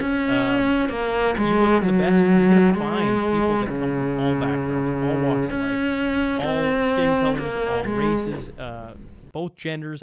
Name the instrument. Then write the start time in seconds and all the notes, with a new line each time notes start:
cello
0.00 C#4
0.89 A#3
1.37 G#3
1.82 F#3
2.74 G#3
3.68 C#3
5.50 C#4
6.44 C4
7.38 A#3
7.85 G#3